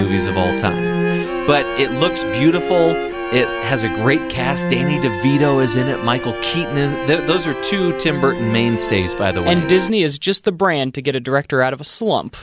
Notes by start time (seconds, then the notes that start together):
0.00 G3 F4 A#4 G5
0.34 E4
0.63 F3 F4 G#4 G#5
1.23 C4 C#5 G5
1.54 A#3
1.86 C4 E4 C5
2.16 C#4
2.49 F4 G#4 F5
3.11 A#3 C#5 G5
3.72 C4 E4 C5
4.34 F3 F4 A5
4.98 F4
5.28 E4
5.58 D4 D5
5.88 C4
6.19 A#3 G5
6.80 C4 E4 C5
7.12 D4 F4
7.43 E4 G4
7.77 C4
8.04 F3 F4 A5
8.36 G3
8.70 A3
8.98 A#3
9.28 C4 E4 G5
9.60 A#4